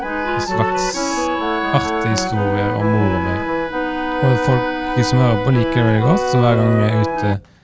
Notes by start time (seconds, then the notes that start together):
0.00 G#3 D#4 B4 G#5
0.24 F4
0.46 F#3 F#4 A4 A5
0.73 B4
0.92 C#4 E4 C#5 G#5
1.14 B3
1.38 A3 F#5
1.61 G#3
1.82 A3
2.09 F#3
2.31 B3 D#4 B4
2.77 E3 E4 G#5
2.98 F#3
3.22 G#3
3.45 E3
3.68 B3 D#4 F#5
5.50 E3 E4 G#5
5.97 B3 F#4 F#5
6.44 B2 D#5
6.87 E3 E4 G#5
7.12 D#4